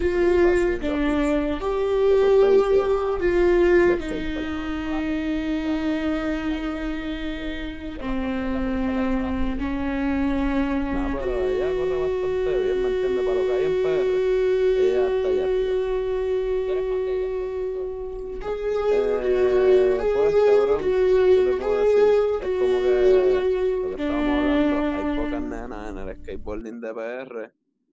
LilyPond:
\new Staff \with { instrumentName = "viola" } { \time 4/4 \tempo 4 = 75 f'4 d'4 g'2 | f'4 dis'2.~ | dis'2 c'2 | cis'2 fis'2~ |
fis'1~ | fis'2. gis'4 | fis'4 gis'4 fis'4 gis'4 | fis'2 d'2 | }